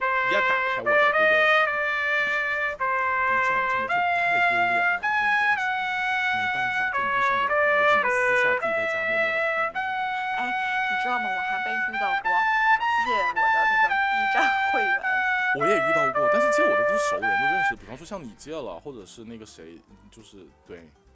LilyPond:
\new Staff \with { instrumentName = "trumpet" } { \time 4/4 \tempo 4 = 108 c''4. d''8 dis''4 d''4~ | d''4 c''2 f''4~ | f''4 gis''4 fis''2~ | fis''8 cis''4 d''4 b'4 e''8~ |
e''4. fis''2~ fis''8~ | fis''4. g''8 a''4 ais''8 b''8 | a''4 g''2 fis''4 | e''4 d''2 g''4 | }